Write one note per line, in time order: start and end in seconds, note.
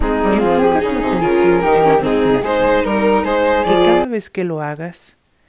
0.00 0.22 G#3
0.00 0.80 C4
0.00 0.39 D#4
0.00 1.21 G#4
0.22 0.42 G3
0.39 0.82 F3
0.39 0.59 F4
0.61 0.81 G4
0.80 1.01 C#3
0.80 1.20 D#4
0.80 1.62 G#4
1.01 1.21 C3
1.20 1.62 C#3
1.20 1.61 F4
1.20 2.02 A#4
1.62 2.00 D#3
1.62 1.82 D#4
1.62 2.02 G4
1.82 1.98 C#4
1.98 2.41 G#2
1.98 2.39 C4
1.98 2.41 D#4
1.98 2.44 G#4
2.41 2.83 G#3
2.41 3.65 D#4
2.41 2.81 G#4
2.41 2.85 C5
2.83 3.24 G3
2.83 3.24 A#4
3.24 3.64 G#3
3.24 4.05 G#4
3.24 3.64 C5
3.64 4.05 F3
3.64 4.05 F4
3.64 4.04 D5